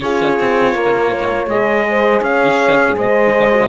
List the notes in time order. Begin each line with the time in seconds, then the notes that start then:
0.00 C#4 F4 G#4 C#5
0.39 C4
0.75 A#3 A#4
1.10 C#5
1.46 G#3 G#4 D#5
1.89 C5
2.21 C#4 C#5 F5
2.96 G#3 C5 D#5
3.52 F#4